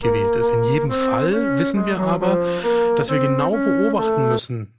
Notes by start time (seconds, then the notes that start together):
0.02 A#3
0.88 C4
1.30 C#4
1.74 G#3
1.96 F#3
2.19 F3
2.61 A#3
3.07 C4
3.51 C#4
3.97 A3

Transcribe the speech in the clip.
gewählt ist. In jedem Fall wissen wir aber, dass wir genau beobachten müssen,